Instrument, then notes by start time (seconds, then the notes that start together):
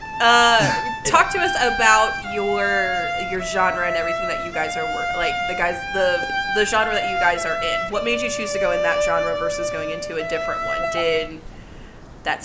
violin
0.00 A5
1.12 G5
2.23 F5
3.39 E5
4.51 F5
5.65 G5
6.79 F5
7.34 E5
7.92 D5
10.18 E5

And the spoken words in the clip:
uh, talk to us about your your genre and everything that you guys are wor- like the guys the the genre that you guys are in. What made you choose to go in that genre versus going into a different one? Did that